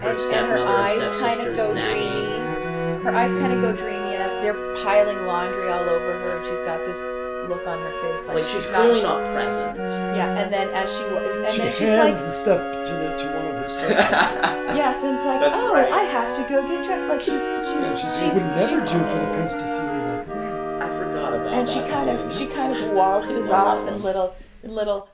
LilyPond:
<<
  \new Staff \with { instrumentName = "flute" } { \time 4/4 \tempo 4 = 80 dis''4 e''4 fis''2 | cis''4 fis''4 dis''2~ | dis''2 cis''4 dis''4 | f''4 fis''4 dis''2 |
f''2. fis''8 gis''8 | a''4 gis''2 fis''4~ | fis''4 f''2 dis''4~ | dis''2 ais'4 c''4 | }
  \new Staff \with { instrumentName = "clarinet" } { \time 4/4 b'2~ b'8 ais'8 b'4 | ais'4 cis''4 b'2~ | b'2 cis''4 b'4~ | b'4 cis''4 c''2 |
cis''2. b'4 | cis''4 d''4 cis''8 b'8 ais'4 | dis''8 cis''8 b'4 ais'8 gis'8 g'4~ | g'2. gis'4 | }
  \new Staff \with { instrumentName = "clarinet" } { \time 4/4 fis'4 gis'4 fis'2~ | fis'1~ | fis'1 | gis'4 ais'4 gis'2~ |
gis'2. fis'4~ | fis'2 f'4 fis'8 f'8 | dis'2 d'4 ais4~ | ais2 dis'2 | }
  \new Staff \with { instrumentName = "cello" } { \time 4/4 b4 gis4 dis8 cis8 dis8 e8 | fis4 ais4 b2~ | b2 ais4 b8 ais8 | gis4 fis4 gis2 |
cis'2. d'4 | cis'4 b4 cis'4 dis'8 cis'8 | b8 ais8 gis4 ais4 dis4~ | dis2. gis4 | }
>>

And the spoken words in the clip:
and, and stepmother her and, eyes kind of go nagging. dreamy. Her eyes kind of Mm-hmm. go dreamy, and as they're piling laundry all over her, and she's got this look on her face like, Like, she's, not. clearly not present. Yeah, and then as she wa- and she then hands she's like, the stuff to the to one of her stepsisters. yes, and it's like, That's oh, right. I have to go get dressed. Like she's she's yeah, she's, she's, it would never she's- do for the Oh. prince to see me like this. I forgot about and that she kind scene. of she kind of waltzes off that in little in little